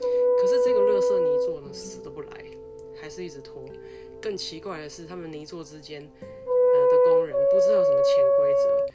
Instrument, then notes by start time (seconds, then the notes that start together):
horn
0.00 B4
1.60 A4
6.45 B4
7.30 C#5